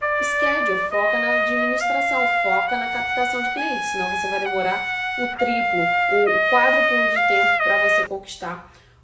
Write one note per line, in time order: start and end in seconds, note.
0.01 0.90 D5
0.90 1.80 D#5
1.80 2.67 F5
2.67 3.57 F#5
3.57 4.45 G#5
4.45 5.35 F#5
5.38 6.26 F5
6.26 7.15 D#5
7.15 7.59 F5
7.59 8.04 D#5